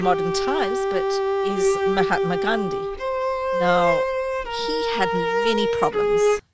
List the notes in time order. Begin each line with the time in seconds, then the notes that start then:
0.00 G4
2.98 C5
4.44 A#4
5.92 G#4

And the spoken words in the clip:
modern times, but is Mahatma Gandhi. Now he had many problems